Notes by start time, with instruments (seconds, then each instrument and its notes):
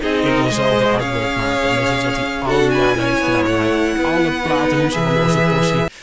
0.00 cello C4, viola D#4, violin G#4 D#5
0.23 violin A#4
0.50 cello G#3, viola G#4, violin C5
0.99 cello C#4, violin C#5 F5
2.46 cello D4, viola F#4, violin A4 F#5
2.70 violin B4 G#5
2.95 cello C#4, viola E4, violin C#5
3.21 cello B3
3.46 cello A3, violin F#5
3.96 cello B3, violin B4
4.44 viola D#4
4.91 cello E3, viola G#4, violin E5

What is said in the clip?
ik wil zelf de artwork maken. En dat is iets wat hij al die jaren heeft gedaan. Hij heeft alle platenhoesen van de Oslo Possie